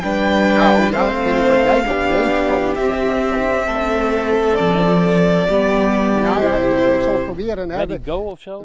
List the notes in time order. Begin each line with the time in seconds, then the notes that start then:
0.00 G3 D4 B4 G5
0.92 A3 C4 C5 F5
1.86 B3 D4 G4
2.75 C4 E5
3.66 A3 A4
4.55 F3 D5
5.48 G3 B3 G4
6.39 C3 E4 C5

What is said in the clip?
nou ja, ik weet niet wat jij nog weet van, zeg maar, van, eh, van eh, laat ik zeggen, van ready? Nou ja, ik, ik, ik zal het proberen. Ready go of zo?